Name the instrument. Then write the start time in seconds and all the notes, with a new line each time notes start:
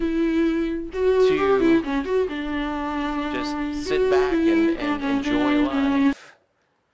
viola
0.00 E4
0.93 F#4
1.38 G4
1.60 E4
1.83 C#4
2.04 F#4
2.28 D4
3.86 F#4
4.30 E4
4.81 D4
4.99 C#4
5.24 D4
5.70 C#4